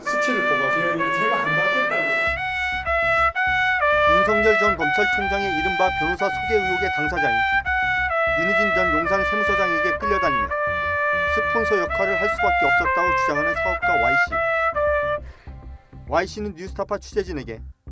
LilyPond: \new Staff \with { instrumentName = "trumpet" } { \time 4/4 \tempo 4 = 126 d''2 cis''4 d''4 | e''4 fis''4 e''4 fis''4 | d''4 e''4 fis''4 g''4~ | g''4 fis''2 g''4 |
fis''4 e''2 d''4~ | d''4 cis''4 d''2~ | d''4 e''4 f''4 c''4 | d''8 e''8 f''4 e''4 d''4 | }